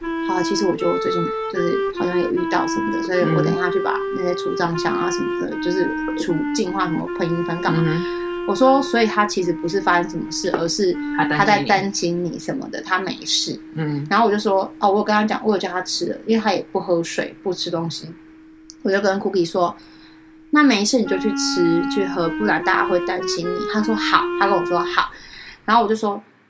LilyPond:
\new Staff \with { instrumentName = "clarinet" } { \time 4/4 \tempo 4 = 77 e'4 a'4 g'8 f'8 e'4 | g'2 f'4 dis'4 | d'8 dis'8 f'2. | dis'2 d'4 dis'4~ |
dis'1~ | dis'1~ | dis'2. cis'4~ | cis'8 dis'8 f'8. fis'16 gis'8 dis'8 f'4 | }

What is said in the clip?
好、啊，其实我觉得我最近就是好像有遇到什么的，所以我等一下去把那些除障箱啊什么的，就是除净化什么喷一喷干嘛。嗯我说，所以他其实不是发生什么事，而是他在担心你什么的。他没事，嗯。然后我就说，哦，我有跟他讲，我有叫他吃了，因为他也不喝水，不吃东西。我就跟 Cookie 说，那没事，你就去吃去喝，不然大家会担心你。他说好，他跟我说好。然后我就说，